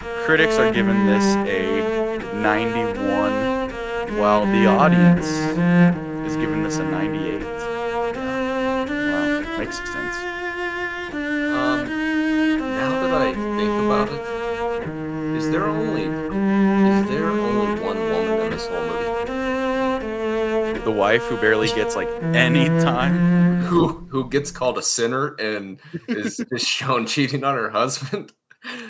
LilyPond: \new Staff \with { instrumentName = "cello" } { \time 4/4 \tempo 4 = 81 ais8 a8 g4 a4 ais4 | c'4 ais8 gis8 g8 f8 dis8 f8 | dis2 ais4 c'4 | d'8. e'16 f'2 d'4 |
dis'4 c'4 gis4 ais4 | dis2 g4 gis4 | a4 ais4 c'4 a4 | ais2 e4 f4 | }